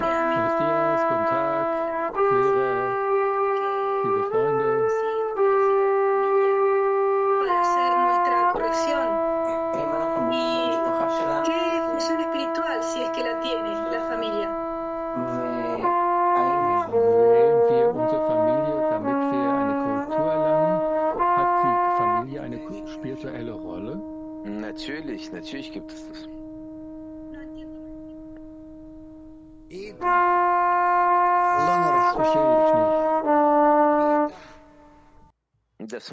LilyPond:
\new Staff \with { instrumentName = "trombone" } { \time 4/4 \tempo 4 = 56 e'2 g'2 | a'4 g'2 f'4 | e'1~ | e'2~ e'8. f'4 ais16~ |
ais8. dis'4 cis'4 dis'4 f'16~ | f'8. dis'2.~ dis'16~ | dis'1 | f'2 dis'4 d'4 | }